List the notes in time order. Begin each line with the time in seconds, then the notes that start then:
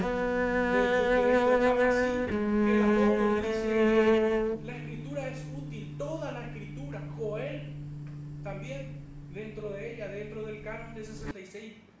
0.00 B3
2.30 G#3
3.42 A3
4.54 D3